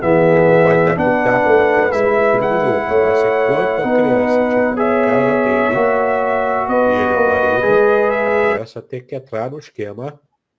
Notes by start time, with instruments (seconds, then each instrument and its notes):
0.00 tuba E3, trombone B3, horn G#4, trumpet E5
0.94 tuba B3, trombone D4, horn B4, trumpet F#5
1.45 tuba A3
1.91 tuba G#3, trombone E4, trumpet E5
2.41 trumpet F#5
2.87 tuba A3, horn C#5
3.82 tuba B3, trombone D#4, horn B4
4.76 trombone G#4, horn C#5, trumpet E5
5.74 tuba A#3, trombone F#4
6.67 tuba B3, horn B4, trumpet D#5
7.14 tuba A#3
7.62 tuba G#3, trombone G#4
8.10 trumpet E5